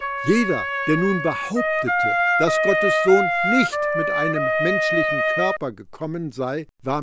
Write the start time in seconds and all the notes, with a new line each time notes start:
0.00 C#5
1.55 D#5
1.86 F5
2.46 D#5
3.07 F5
3.71 D5
4.33 D#5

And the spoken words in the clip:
Jeder, der nun behauptete, dass Gottes Sohn nicht mit einem menschlichen Körper gekommen sei, war